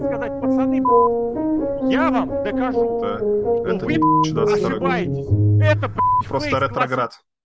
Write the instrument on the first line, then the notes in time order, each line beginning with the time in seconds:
tuba
0.00 C#4
0.41 C4
0.88 A#3
1.35 D#4
1.59 C#4
1.80 C4
2.29 C#4
2.51 C4
2.73 A#3
3.18 G#3
3.44 A#3
3.65 F#3
3.88 D#3
4.35 G#3
4.58 F#3
4.81 F3
5.03 C#3
5.28 G#2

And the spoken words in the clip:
сказать, пацаны, блядь, я вам докажу, Это, что это вы, не 22 год. ошибаетесь. Это, блядь, Просто фейс ретроград.